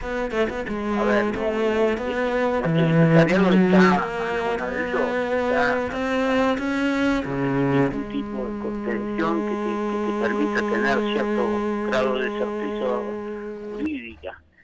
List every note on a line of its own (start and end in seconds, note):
0.01 0.31 B3
0.31 0.47 A3
0.49 0.66 B3
0.67 1.34 G#3
1.34 1.97 A3
1.97 2.63 B3
2.64 3.28 E3
3.28 3.94 F#3
3.94 4.59 A#3
4.59 5.91 B3
5.91 6.57 C4
6.58 7.23 C#4
7.25 7.91 C#3
7.91 13.85 G#3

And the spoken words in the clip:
a ver, no, no, eh, eh, el empresariado está a la buena de Dios, está a, no tenés ningún tipo de contención que te, que te permita tener cierto grado de certeza jurídica.